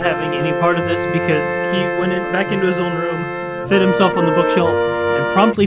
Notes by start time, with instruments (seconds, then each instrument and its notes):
0.00 bassoon F3, saxophone F4, trumpet A4, clarinet C5
3.68 bassoon A#3, trumpet A#4, clarinet D5
4.13 saxophone D#4, trumpet A4, clarinet C5
4.61 saxophone F4, trumpet A#4, clarinet D5